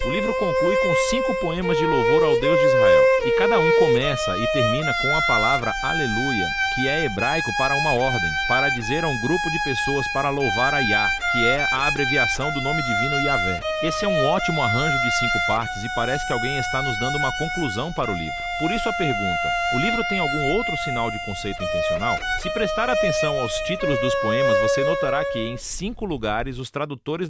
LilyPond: \new Staff \with { instrumentName = "violin" } { \time 4/4 \tempo 4 = 75 c''2 ais'4 c''4 | ais'4 dis''4 f''4 g''4~ | g''4 gis''4 g''4 gis''4~ | gis''4 g''4 f''8 g''16 gis''16 g''8 f''8~ |
f''4 dis''4 f''4. fis''8~ | fis''2~ fis''8 f''4.~ | f''2. dis''8 f''16 fis''16 | dis''4.~ dis''16 cis''2~ cis''16 | }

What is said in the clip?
O livro conclui com cinco poemas de louvor ao Deus de Israel, e cada um começa e termina com a palavra Aleluia, que é hebraico para uma ordem, para dizer a um grupo de pessoas para louvar a Yah, que é a abreviação do nome divino Yahvé. Esse é um ótimo arranjo de cinco partes e parece que alguém está nos dando uma conclusão para o livro. Por isso a pergunta: o livro tem algum outro sinal de conceito intencional? Se prestar atenção aos títulos dos poemas, você notará que em cinco lugares os tradutores